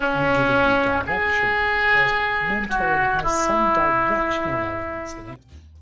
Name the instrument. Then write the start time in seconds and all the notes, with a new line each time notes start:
oboe
0.00 C#4
1.06 G#4
2.69 F#4
3.22 E4